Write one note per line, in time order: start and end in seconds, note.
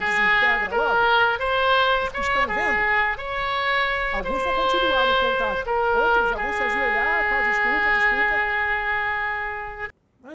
0.00 0.69 G#4
0.71 1.39 A#4
1.39 2.10 C5
2.13 2.47 C#5
2.47 3.17 G#4
3.17 4.23 C#5
4.24 5.65 C5
5.66 6.36 A#4
6.36 9.89 G#4